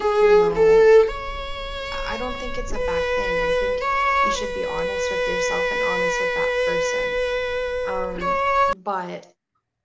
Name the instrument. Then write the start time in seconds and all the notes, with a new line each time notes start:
viola
0.00 G#4
0.55 A4
1.08 C#5
2.74 B4
3.81 C#5
4.35 B4
8.21 C#5